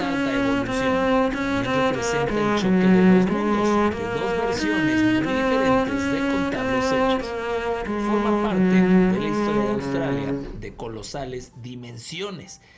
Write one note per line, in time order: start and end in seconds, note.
0.00 0.65 C#4
0.66 1.31 C4
1.33 1.65 C#4
1.65 1.94 C4
1.94 2.26 A#3
2.29 2.61 G#3
2.61 3.26 F#3
3.29 3.92 G#3
3.92 4.57 A#3
4.58 5.23 D#4
5.24 5.87 C4
5.87 6.52 C#4
6.55 7.20 C4
7.20 7.85 A#3
7.86 8.49 G#3
8.49 9.14 F#3
9.14 9.78 G#3
9.78 10.43 C#3